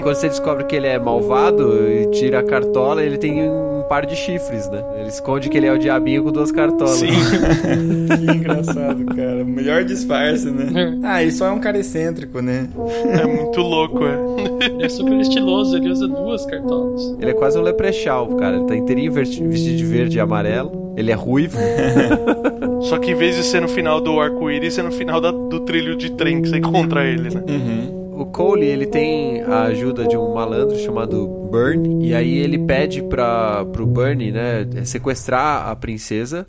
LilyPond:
\new Staff \with { instrumentName = "tuba" } { \time 4/4 \tempo 4 = 55 cis'4 gis2 cis'4~ | cis'4 dis'4 e'4 e4 | b2.~ b8. ais16~ | ais8. b4 c'4 cis'8 b8 a16~ |
a8. b4 e4 fis4 ais16~ | ais8. b2.~ b16 | e4 fis4 gis8 ais8 b8 ais8 | gis8 fis8 e4 fis4 b,4 | }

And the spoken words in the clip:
quando você descobre que ele é malvado e tira a cartola, ele tem um par de chifres, né? Ele esconde que ele é o diabinho com duas cartolas. Sim. que engraçado, cara. Melhor disfarce, né? Ah, ele só é um cara excêntrico, né? É muito louco, é. Ele é super estiloso, ele usa duas cartolas. Ele é quase um leprechaun, cara. Ele tá inteirinho vestido de verde e amarelo. Ele é ruivo. Só que em vez de ser no final do arco-íris, é no final da- do trilho de trem que você encontra ele, né? Uhum. O Cole, ele tem a ajuda de um malandro chamado Burn, e aí ele pede para pro Burn, né, sequestrar a princesa,